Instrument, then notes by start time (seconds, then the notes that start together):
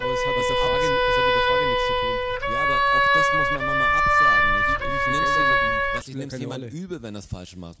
oboe
0.00 B4
2.41 C#5
3.58 D5
4.79 C#5